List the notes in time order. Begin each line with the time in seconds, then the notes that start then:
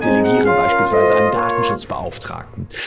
0.00 C4 D#4 G#4 G#5
0.23 F#5
0.45 C#4 F4 F5
0.68 A#4
0.89 A3 C5 D#5
1.32 A#3 A#4 C#5